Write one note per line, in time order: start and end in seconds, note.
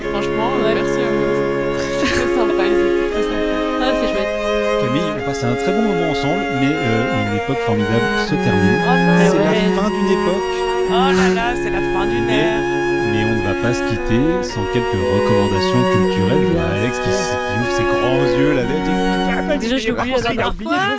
0.00 2.07 C#3
0.00 2.08 G#3
0.00 2.07 F4
0.00 3.11 C#5
2.07 3.11 C#4
2.07 3.11 F4
2.07 4.12 G#4
3.11 4.15 C4
3.11 4.15 D#4
3.11 5.18 D#5
4.12 5.18 G#3
4.12 7.25 G#4
4.12 5.14 C5
5.14 6.74 C#4
5.14 14.97 C#5
5.14 7.77 F5
6.74 7.25 C4
7.26 7.76 A#3
7.26 8.28 A#4
7.76 8.28 G#3
7.76 8.27 F#5
8.27 8.79 F#3
8.27 9.83 G#4
8.27 9.30 G#5
8.81 9.32 F3
9.31 9.84 F#3
9.31 11.37 A#5
9.84 10.33 G#3
9.84 11.40 F#4
10.33 10.85 A#3
10.88 11.37 F#3
11.37 13.44 C#3
11.37 14.51 F4
11.37 14.48 G#5
13.47 13.96 C#4
13.96 14.48 B3
14.48 14.97 A#3
14.48 17.61 F#4
14.48 16.55 A#5
14.97 15.49 G#3
14.97 15.51 B4
15.54 16.55 F#3
15.54 16.04 C#5
16.04 16.56 A#4
16.55 17.59 B3
16.55 17.61 D#5
16.55 18.60 G#5
17.61 18.59 C#4
17.61 18.62 F4
17.61 18.12 C#5
18.12 18.61 B4
18.59 19.63 F#3
18.59 19.66 C#4
18.59 19.65 A#4
18.59 19.63 F#5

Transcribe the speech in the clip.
Franchement, euh, merci à eux. C'était très, très sympa. Ils étaient très sympas. Ah, c'est chouette. Camille, on passe un très bon moment ensemble, mais euh, une époque formidable se termine. Oh non. Eh C'est ouais. la fin d'une époque, Oh là là, c'est la fin d'une ère. Mais on ne va pas se quitter sans quelques recommandations culturelles. Je vois Bien Alex qui, ouvre ses grands yeux là. Déjà, j'ai oublié la dernière fois.